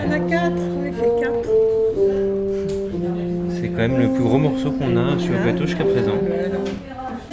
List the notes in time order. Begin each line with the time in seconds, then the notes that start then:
0.03 F3
0.97 A#3
1.45 A3
1.95 G3
2.92 F3
3.88 C4
4.85 F3
5.79 G3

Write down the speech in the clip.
y en a quatre, oui, il fait quatre. c'est quand même le plus gros morceau qu'on a sur le plateau jusqu'à présent. Alors,